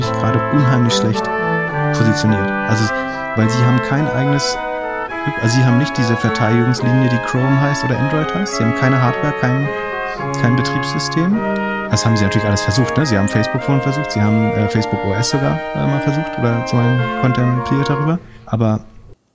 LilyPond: <<
  \new Staff \with { instrumentName = "trumpet" } { \time 4/4 \tempo 4 = 106 a'2 d''2 | b'4 e''2 fis''4~ | fis''4 gis''2 fis''4 | gis''4 a''4 gis''8 fis''8 e''4 |
dis''2 cis''2 | dis''4 c''4. cis''8 dis''4 | f''2. g''4~ | g''2 f''8. dis''16 cis''4 | }
  \new Staff \with { instrumentName = "oboe" } { \time 4/4 e'2 a'4 g'8 fis'8 | g'2 c''4 b'4~ | b'8 a'8 gis'4 cis''2 | c''4 cis''4 dis''4 cis''4~ |
cis''4 c''4 gis'2 | ais'4 gis'2~ gis'8 g'8 | c''4 ais'2.~ | ais'4 c''2 ais'4 | }
  \new Staff \with { instrumentName = "trombone" } { \time 4/4 c'4. b8 a4 d'4~ | d'4 c'8 e'8 a'4 dis'8 e'8 | dis'4 e'2 a'4 | dis'4 e'4 dis'8 gis'4. |
a'4 gis'8 fis'8 f'2 | dis'1~ | dis'2 d'4 dis'4~ | dis'2 f'2 | }
  \new Staff \with { instrumentName = "double bass" } { \time 4/4 a,4 a8 g8 fis8 e8 d4 | g4 c'4 a4 b4~ | b4 e'8 dis'8 cis'8 b8 a4 | gis4 cis'4 c'4 cis'4 |
fis4 gis4 cis2 | g4 gis4. ais8 c'4 | ais8 gis8 ais2 dis'4 | d'4 c'8 ais8 a4 ais4 | }
>>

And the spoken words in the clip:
ich, gerade unheimlich schlecht positioniert. Also weil sie haben kein eigenes, also sie haben nicht diese Verteidigungslinie, die Chrome heißt oder Android heißt. Sie haben keine Hardware, kein, kein Betriebssystem. Das haben sie natürlich alles versucht. Ne? Sie haben Facebook Phone versucht, sie haben äh, Facebook OS sogar äh, mal versucht oder zumindest kontempliert darüber. Aber